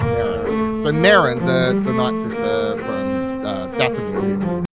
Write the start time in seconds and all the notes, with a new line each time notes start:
0.00 A#3
0.48 A3
0.92 A#3
1.40 F3
1.65 G3
1.84 A3
2.32 A#3
2.80 C4
3.73 A#3
3.92 G#3
4.19 G3
4.43 F3